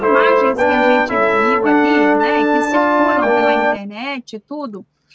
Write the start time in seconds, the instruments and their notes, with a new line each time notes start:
0.00 tuba A3, trombone E4, trumpet C5, horn C5
0.55 tuba B3, trombone D4, horn B4, trumpet G5
1.08 tuba C#4, trombone E4, horn A4, trumpet E5
1.62 trombone D4, tuba D4, trumpet F#5
2.19 trumpet A5
2.69 trombone F4, horn D5
3.21 tuba A#3, trombone D4, trumpet G5